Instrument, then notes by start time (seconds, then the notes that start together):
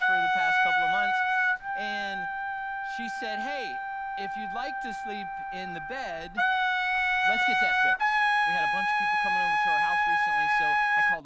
trumpet
0.00 F#5
1.59 G5
6.36 F#5
7.99 G#5